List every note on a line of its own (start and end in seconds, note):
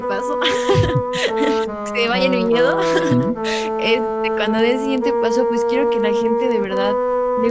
0.00 1.25 B3
1.27 1.66 A3
1.66 2.08 G#3
2.12 2.50 F#3
2.50 3.33 E3
3.34 5.00 A3
5.00 6.66 A#3
6.69 7.50 B3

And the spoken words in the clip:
paso, se vaya el miedo, este, cuando dé el siguiente paso, pues quiero que la gente de verdad le